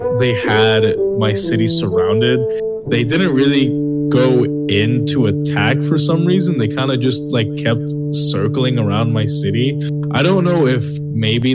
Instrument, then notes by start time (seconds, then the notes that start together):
tuba
0.00 B3
0.49 A3
0.96 G3
1.42 E3
1.89 A3
2.86 D3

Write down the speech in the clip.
they had my city surrounded, they didn't really go in to attack for some reason. They kind of just like kept circling around my city. I don't know if maybe